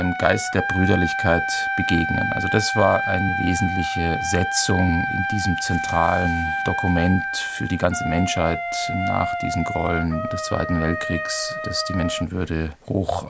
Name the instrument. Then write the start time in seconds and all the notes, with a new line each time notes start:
trumpet
0.00 F#5
0.56 G5
7.90 F5
10.10 D#5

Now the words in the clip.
im Geist der Brüderlichkeit begegnen. Also das war eine wesentliche Setzung in diesem zentralen Dokument für die ganze Menschheit nach diesen Gräueln des Zweiten Weltkriegs, das die Menschenwürde hoch